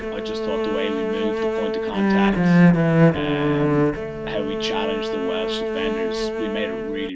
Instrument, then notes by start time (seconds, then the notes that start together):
cello
0.00 A3
1.93 G3
2.36 F3
2.75 E3
3.15 D3
3.95 A3